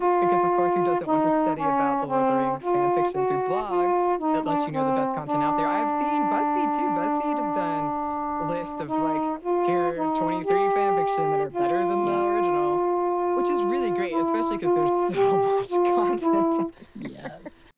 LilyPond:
\new Staff \with { instrumentName = "saxophone" } { \time 4/4 \tempo 4 = 115 f'2 dis'4 cis'4 | c'4 f'4 fis'4 f'4 | dis'8 d'8 c'4 d'2~ | d'1~ |
d'4 dis'4 f'4 dis'4 | g'2 f'2~ | f'2. e'4 | f'4 g'4 f'4 e'4 | }